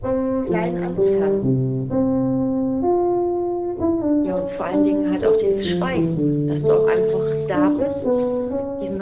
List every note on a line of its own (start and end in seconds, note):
0.03 0.47 C4
0.47 0.95 F3
0.96 1.42 G3
1.42 1.89 C3
1.90 2.82 C4
2.82 3.76 F4
3.79 4.01 E4
4.01 4.25 D4
4.25 4.71 C#4
4.71 5.18 D4
5.22 5.41 A3
5.41 5.64 G3
5.64 5.88 F3
5.94 6.15 E3
6.15 6.62 D3
6.62 7.53 A3
7.53 7.77 D4
7.78 8.02 C#4
8.04 8.50 B3
8.50 8.97 C#4